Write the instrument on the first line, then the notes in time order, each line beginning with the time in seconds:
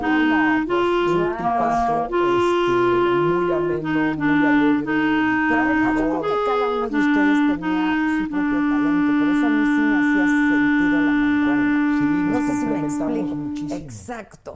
clarinet
0.01 D#4
0.66 F4
1.41 A#3
2.09 F4
3.81 D#4
4.17 D4
4.83 D#4
6.19 G#4
6.89 D4
7.59 D#4
8.29 D4